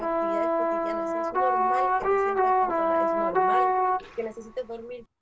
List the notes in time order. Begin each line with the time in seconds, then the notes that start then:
0.00 E4
1.34 F#4
2.04 G4
2.36 F#4
2.69 E4
3.34 F#4